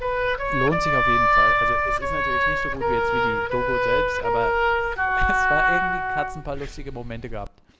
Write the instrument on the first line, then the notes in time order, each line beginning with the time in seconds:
oboe
0.00 B4
0.38 C#5
0.70 D5
2.00 C#5
2.79 A#4
3.49 B4
4.23 A#4
4.96 F#4